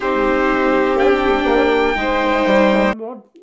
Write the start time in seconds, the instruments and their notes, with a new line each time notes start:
0.00 bassoon C4, viola D#4, violin G4, trumpet C5
0.98 viola D4, trumpet G5
1.45 bassoon A#3
1.95 bassoon G#3, viola D#4, violin C5
2.46 bassoon G3